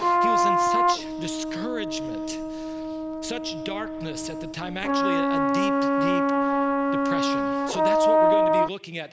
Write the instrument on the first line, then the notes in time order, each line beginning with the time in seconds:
trombone
0.00 F4
0.96 D#4
4.83 C#4
7.74 D#4